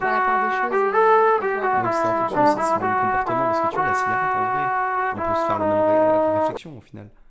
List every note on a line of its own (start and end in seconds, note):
0.00 0.71 F#4
0.71 0.93 G4
0.93 1.40 A4
1.41 1.62 G4
1.62 1.84 F#4
1.84 2.31 E4
2.34 2.57 D4
2.57 2.80 E4
2.81 3.26 F#4
3.26 3.73 E4
3.75 5.16 F#4
5.16 5.59 E4
5.59 6.53 D#4